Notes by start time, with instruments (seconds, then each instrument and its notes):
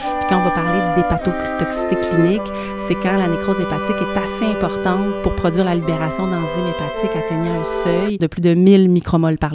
0.00 bassoon B3, viola D4, oboe D5, flute G5
0.63 flute F5
1.18 bassoon C4, viola D#4, oboe G4, flute D#5
1.75 viola F4, oboe A4
2.32 bassoon G3, viola G4, oboe B4, flute D5
5.81 bassoon C4, oboe C5, flute E5
6.39 bassoon B3
6.93 bassoon A3, viola A4
7.51 viola G4, oboe B4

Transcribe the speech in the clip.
Puis quand on va parler d'hépatotoxicité clinique, c'est quand la nécrose hépatique est assez importante pour produire la libération d'enzymes hépatiques atteignant un seuil de plus de 1000 micromoles par